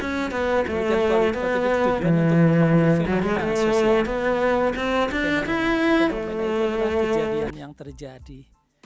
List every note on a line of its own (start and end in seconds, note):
0.00 0.31 C#4
0.31 0.65 B3
0.67 1.33 A3
1.33 2.01 B3
2.02 3.04 E3
3.06 3.22 F#3
3.22 3.39 G#3
3.39 4.05 A3
4.05 4.73 B3
4.75 5.10 C4
5.11 5.45 D4
5.45 6.10 E4
6.10 7.46 A3